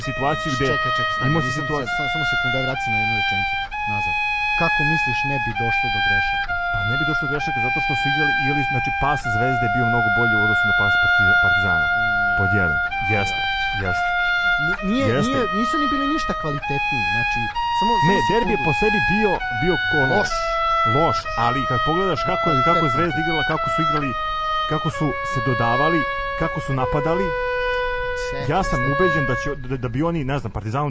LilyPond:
\new Staff \with { instrumentName = "oboe" } { \time 4/4 \tempo 4 = 65 dis''2 f''4 g''4 | gis''2 g''4 f''4 | g''2 f''2~ | f''2 g''4 f''4 |
dis''2 gis''4 ais''4 | gis''4 fis''4 e''4 dis''4 | e''4 fis''8 e''8 dis''4 cis''4~ | cis''4 b'2 cis''4 | }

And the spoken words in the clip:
situaciju gde Čekaj, čekaj, stani, imao si situaciju se, samo, daj vraci na jednu rečenicu nazad. Kako misliš ne bi došlo do grešaka? Pa ne bi došlo do grešaka zato što su igrali igrali znači pas Zvezde je bio mnogo bolji u odnosu na pas Partiza, Partizana. Nije Pod jedan. istina, Jeste. ajde, Jeste. Ni- Nije, Jeste. nije, nisu ni bili ništa kvalitetniji. Znači, samo, samo Ne, derbi je sekundu. po sebi bio bio ono, Loš. Loš, ali kad pogledaš kako je kako je. Zvezda igrala, kako su igrali, kako su se dodavali, kako su napadali, Čekaj, ja sam ubeđen da će da, da bi oni, ne znam, Partizanu